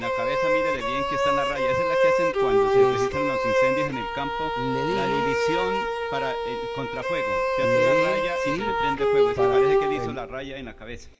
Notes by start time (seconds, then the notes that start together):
0.00 C5
0.80 C#5
1.55 C5
2.33 G4
3.11 C5
3.92 A#4
7.02 C5
8.58 A#4
8.98 G#4
9.37 G4